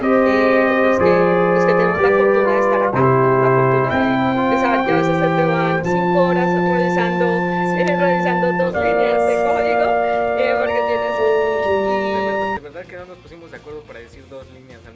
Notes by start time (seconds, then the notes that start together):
0.00 C4 G4 C5 D#5
0.99 F3 G#4 D5
1.96 G3 G4 B4
2.45 F4
2.93 C3 E4 G4 C5
3.89 C4 C5 G5
4.36 F4
4.85 E3 G4
5.82 F3 F4 A5
8.72 A#3 D5 F5
10.66 A#5
11.17 A3
11.64 G3